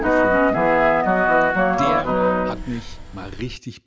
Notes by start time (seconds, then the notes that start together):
0.00 B3 D#4 F#4 D#5
0.31 C#4
0.52 E3 B3 G#4 E5
1.02 F#3 F#4 D#5
1.26 E3
1.54 F#3 A#3 C#5
1.77 E2 E4
2.02 B2 F#3 D#4 B4